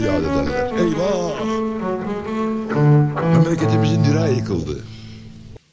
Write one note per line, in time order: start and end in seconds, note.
0.00 0.23 D4
0.23 0.46 C#4
0.48 0.70 B3
0.70 0.92 A3
0.92 1.38 G#3
1.38 1.80 A3
1.80 2.02 F#3
2.05 2.26 G#3
2.26 2.71 A3
2.74 3.19 D3
3.20 3.61 E3
3.61 4.51 A2